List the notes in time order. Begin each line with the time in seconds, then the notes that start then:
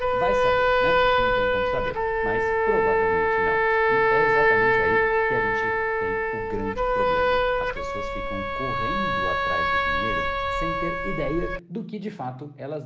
0.00 B4
1.94 A4
6.76 B4
7.75 C#5